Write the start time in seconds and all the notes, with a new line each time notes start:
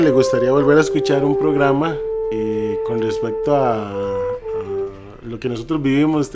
0.00 C5
0.53 B4
0.75 G4
1.83 A4
3.89 B4
4.42 A4
4.65 G4